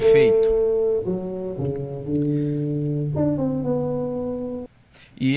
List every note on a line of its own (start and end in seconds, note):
0.00 1.03 A3
1.05 1.56 F#3
1.58 2.05 C#3
2.05 3.09 D3
3.15 3.37 D4
3.37 3.63 C4
3.63 4.66 B3